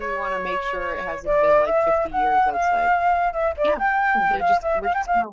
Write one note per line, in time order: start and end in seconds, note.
0.00 1.23 C#5
1.25 1.66 D5
1.66 2.08 E5
2.11 2.52 F#5
2.52 3.33 F5
3.33 3.54 E5
3.56 3.77 D5
3.78 4.39 G5
4.39 4.60 F5
4.62 4.83 E5
4.83 4.93 F5
4.93 5.04 G5
5.07 5.24 F5